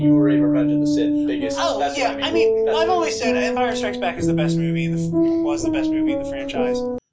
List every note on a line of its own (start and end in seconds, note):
0.00 1.40 D4
1.40 2.31 C#4
2.31 3.23 A3
3.23 4.17 B3
4.18 5.12 E3
5.12 5.59 E4
5.62 6.07 D#4
6.07 6.54 C#4
6.55 6.98 B3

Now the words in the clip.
you were a Revenge of the Sith biggest. Oh that's yeah, what I I mean. mean, I've what I always mean. said Empire Strikes Back is the best movie in the was the best movie in the franchise.